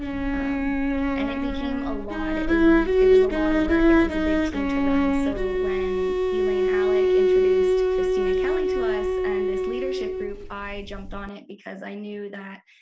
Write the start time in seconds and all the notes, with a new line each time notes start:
0.00 C#4
2.10 D#4
2.47 E4
2.86 F#4
3.31 D#4
3.68 E4
4.09 D#4
4.53 C#4
5.36 F#4